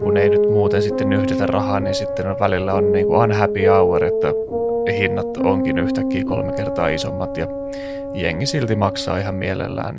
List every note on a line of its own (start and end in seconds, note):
0.00 0.89 G#3
0.89 1.79 C4
1.80 2.69 C#4
2.71 3.57 G#3
3.57 4.47 A3
4.50 5.37 A#3
5.37 6.26 C4
6.27 9.84 C#4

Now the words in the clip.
kun ei nyt muuten sitten yhdetä rahaa, niin sitten on välillä on niin kuin unhappy hour, että hinnat onkin yhtäkkiä kolme kertaa isommat ja jengi silti maksaa ihan mielellään